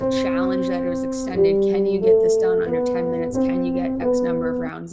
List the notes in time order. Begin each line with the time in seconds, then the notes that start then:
0.00 C4
1.34 G3
2.01 A3
2.66 B3
3.33 C4
4.02 B3